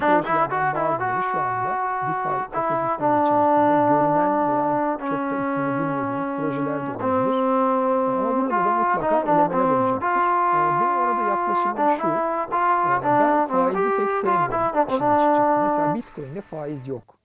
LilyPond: \new Staff \with { instrumentName = "trombone" } { \time 4/4 \tempo 4 = 120 d'8 e'8 fis'8 e'8 fis'2~ | fis'4 e'4 d'2~ | d'2 cis'2~ | cis'2 c'2~ |
c'4 f'4 dis'8 d'8 c'4 | f'2.~ f'8 d'8 | e'4 f'4 d'4 c'8 g'8~ | g'8 f'8 e'8 d'16 c'16 d'2 | }